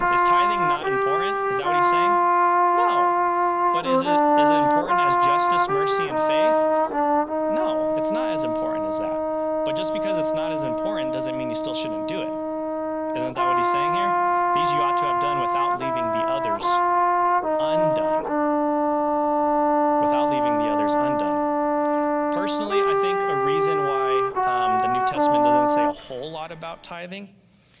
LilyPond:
\new Staff \with { instrumentName = "trombone" } { \time 4/4 \tempo 4 = 74 f'4 g'4 f'2~ | f'8. c'16 d'4 f'4 g'8 dis'8~ | dis'8 d'8 dis'2.~ | dis'1~ |
dis'8 f'2. e'8~ | e'8 f'4 dis'4 d'4.~ | d'1 | g'2 fis'4 d'4 | }